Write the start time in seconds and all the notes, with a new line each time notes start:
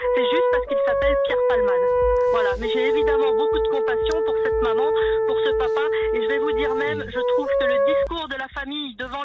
0.00 B4
0.67 C#5
1.29 B4
2.60 A4
7.12 B4
7.43 C#5